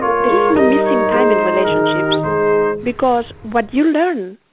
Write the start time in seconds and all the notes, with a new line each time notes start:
0.00 A#3 F4 A#4 C#5
0.26 G#3
0.54 G3 D#4 D#5
0.84 C#5
1.11 G#3 C5
1.38 G#4
1.64 D#3 A#4
1.96 G4
2.23 G#3 G#4 C5